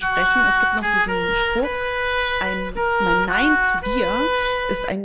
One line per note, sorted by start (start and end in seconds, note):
0.01 0.81 F#4
0.81 1.07 G#4
1.07 1.62 A#4
1.62 2.71 B4
2.75 3.28 A#4
3.28 3.82 F#4
3.82 4.91 B4